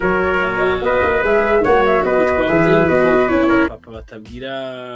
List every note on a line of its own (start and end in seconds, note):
0.00 0.81 F#3
0.00 1.22 F#4
0.00 0.80 A#4
0.00 0.83 C#5
0.81 1.02 B3
0.81 1.63 B4
0.81 1.24 D#5
1.02 1.23 A#3
1.23 1.64 G#3
1.23 1.64 G#4
1.23 1.64 E5
1.63 2.04 A#3
1.63 2.47 F#4
1.63 2.04 C#5
1.63 1.84 F#5
1.85 2.03 E5
2.03 2.45 B3
2.03 3.48 B4
2.03 2.45 D#5
2.47 2.89 E3
2.47 2.87 G#4
2.47 2.88 E5
2.87 3.30 B3
2.87 3.28 F#4
2.87 3.28 D#5
3.28 3.68 C#4
3.28 3.68 E4
3.28 3.68 C#5
3.48 3.68 A#4